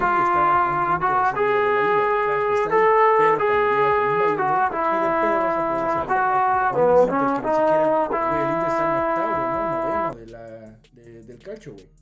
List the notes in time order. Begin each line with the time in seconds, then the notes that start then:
0.00 F4
1.01 F#4
1.35 G#4
2.70 A4
3.38 G#4
4.37 F#4
4.71 E4
6.09 F#4
6.74 B3
7.08 C#4
7.43 D#4
8.12 E4